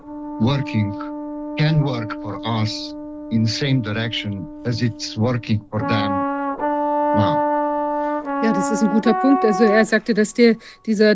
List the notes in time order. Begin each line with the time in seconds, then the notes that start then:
0.00 D4
5.76 C#4
6.60 D4
8.23 C#4
9.04 F#4